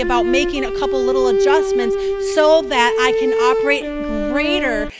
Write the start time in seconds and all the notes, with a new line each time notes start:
0.00 F4
0.55 G4
2.72 A4
3.80 D4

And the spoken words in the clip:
about making a couple little adjustments so that I can operate greater